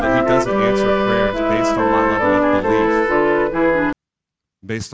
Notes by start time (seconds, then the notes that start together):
0.00 C4 E4 G4 E5
0.23 F4 A4
0.44 G3 G4 B4 D5
1.33 G#3 E4 E5
1.76 A3 A4 C5
2.18 B3 D4 D5
2.41 G#4
2.62 A3 E4 A4 C5
2.85 B4
3.06 D3 F4
3.50 E3 E4 G#4
3.73 D4